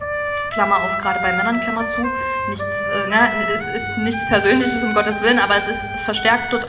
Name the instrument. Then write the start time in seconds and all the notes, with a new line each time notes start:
trumpet
0.00 D5
0.51 E5
1.02 F5
1.52 E5
1.79 D5
2.03 C5
2.58 D5
3.09 E5
3.60 F#5
4.12 G5
4.60 F#5
5.10 G5
6.14 F#5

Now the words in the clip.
Klammer auf, gerade bei Männern, Klammer zu, nichts, äh, ne, es ist nichts Persönliches, um Gottes Willen, aber es ist verstärkt dort